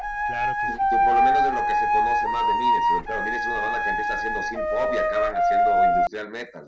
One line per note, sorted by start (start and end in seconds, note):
0.00 0.76 G#5
0.77 1.49 G5
1.49 2.25 G#5
2.25 3.01 A#5
3.05 4.54 G#5
4.54 5.30 D#5
5.32 6.07 F5